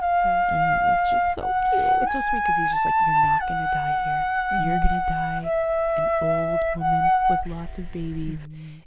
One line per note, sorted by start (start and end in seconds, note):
0.00 1.35 F5
1.40 2.06 F#5
2.06 2.72 G#5
2.72 3.39 A5
3.39 5.41 F#5
5.42 6.77 E5
6.78 7.45 F#5